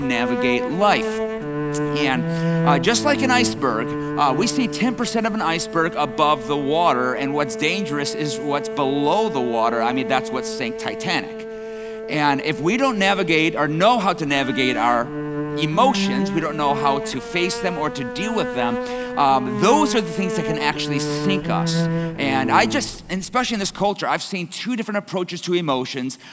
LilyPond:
\new Staff \with { instrumentName = "cello" } { \time 4/4 \tempo 4 = 84 b4 a4 d4 e4 | a,4 d2 a4~ | a1~ | a1~ |
a1 | d'4 d4 g4 a4 | ais4 b2 gis4 | a4 d4 e4 a,4 | }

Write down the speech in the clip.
navigate life. And uh, just like an iceberg, uh, we see 10% of an iceberg above the water, and what's dangerous is what's below the water. I mean, that's what sank Titanic. And if we don't navigate or know how to navigate our emotions, we don't know how to face them or to deal with them, um, those are the things that can actually sink us. And I just, and especially in this culture, I've seen two different approaches to emotions,